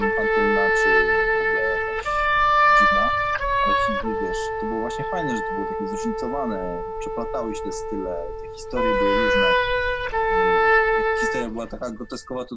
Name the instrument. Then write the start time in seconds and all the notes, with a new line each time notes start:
oboe
0.00 A4
2.04 D5
3.39 C#5
4.03 A4
8.75 B4
10.12 A4